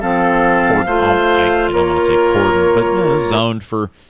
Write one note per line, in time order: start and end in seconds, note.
0.00 0.86 F3
0.00 0.86 C4
0.00 0.85 A4
0.00 1.70 F5
0.86 1.70 A3
0.86 3.39 F4
0.86 1.70 C5
1.71 3.39 A#3
1.71 3.39 A#4
1.71 3.39 C#5